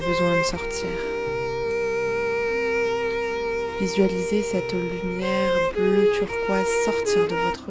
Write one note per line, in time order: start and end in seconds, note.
0.00 0.52 C5
0.55 5.21 A#4
5.21 5.73 C5
5.74 6.26 G#4
6.28 7.04 A#4
7.04 7.29 G#4
7.29 7.55 A#4